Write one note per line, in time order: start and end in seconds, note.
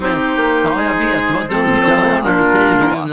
0.00 0.36 C4
0.00 1.47 D#4
0.00 0.76 G4
0.00 2.23 C5
0.36 0.73 A#3
0.75 1.49 G#3
0.75 1.48 G#4
1.48 2.21 F3
1.48 2.22 C4
1.48 2.22 A4
2.21 2.94 A#2
2.21 2.94 D4
2.21 2.94 F4
2.21 2.94 A#4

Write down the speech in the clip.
med... Ja, jag vet. Var dumt. Grå, jag hör ja. när du säger Grå. brun